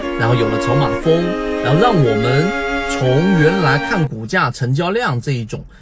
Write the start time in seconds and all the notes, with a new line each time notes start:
0.00 A#3 C#4 F4 C#5
1.01 C4 D#4 G#4 D#5
2.03 C#4 F5
3.03 A#3 A#4 G5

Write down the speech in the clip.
然后有了筹码峰，然后让我们。从原来看股价成交量这一种